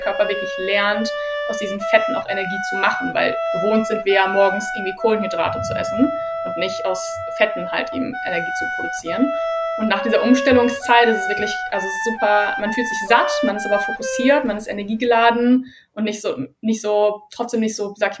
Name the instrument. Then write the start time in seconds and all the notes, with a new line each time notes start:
clarinet
0.00 C#5
0.90 D5
1.79 E5
2.26 F#5
3.14 E5
4.08 F#5
4.97 E5
8.11 F#5
9.05 E5
9.92 C#5
10.80 F#5
11.72 A5
12.16 G5
12.64 A5
13.07 D5
13.54 G5
13.99 C5